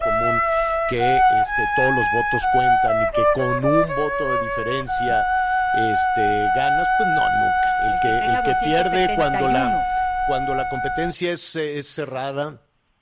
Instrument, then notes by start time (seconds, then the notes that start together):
flute
0.00 E5
0.97 F#5
1.45 G#5
2.41 F#5
2.87 E5
3.12 D5
3.37 C#5
3.62 D5
3.88 C#5
4.85 F#5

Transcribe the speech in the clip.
común que este, todos los votos cuentan y que con un voto de diferencia este ganas, pues no, nunca. El, El que, que el que pierde cuando la, 271. cuando la competencia es, es cerrada,